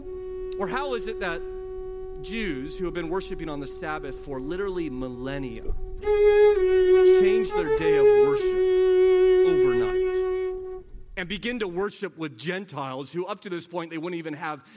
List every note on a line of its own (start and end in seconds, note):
0.00 6.00 F#4
6.02 6.55 G#4
6.55 7.45 F#4
7.49 7.64 G#4
7.65 7.80 A4
7.80 8.39 G#4
8.39 10.79 F#4